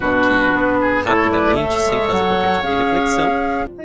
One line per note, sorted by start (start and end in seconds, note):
0.00 0.53 B2
0.00 1.06 D4
0.00 0.78 F#4
0.00 1.03 B4
0.54 1.06 B3
0.81 1.04 G#4
1.04 1.85 A3
1.04 1.58 E4
1.04 1.30 A4
1.04 1.30 C#5
1.30 1.55 B4
1.30 1.55 D5
1.55 2.63 A4
1.55 3.66 C#5
1.55 2.08 E5
1.85 2.11 G#3
2.11 2.62 F#3
2.11 2.62 F#5
2.62 3.67 C#4
2.62 3.67 G#4
2.62 3.67 F5